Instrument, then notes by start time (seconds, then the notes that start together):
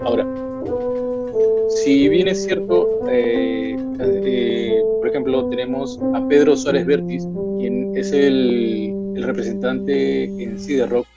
tuba
0.00 C4
0.67 B3
1.32 A3
2.01 G3
2.68 A3
3.00 B3
3.33 C4
4.02 G3
4.66 A3
5.31 B3
6.00 C4
6.68 F3
7.34 G3